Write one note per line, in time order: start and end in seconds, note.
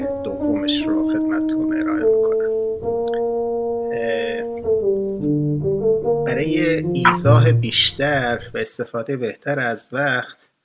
0.00 0.39 C#4
0.39 0.79 D4
0.80 1.99 D#4
1.99 2.80 A3
2.82 4.63 A#3
4.63 4.81 A3
4.81 5.19 G3
5.19 5.59 D3
5.62 5.80 G3
5.80 6.01 A3
6.03 6.42 A#3
6.42 6.82 D#3
6.82 7.23 F3
7.23 7.63 A#2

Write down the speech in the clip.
دومش رو خدمتون ارائه می‌کنم. برای ایزاه بیشتر و استفاده بهتر از وقت